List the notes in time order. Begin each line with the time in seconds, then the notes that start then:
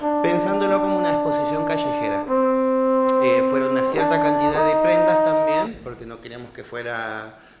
0.00 D4
2.26 C4
3.97 D4
4.55 D#4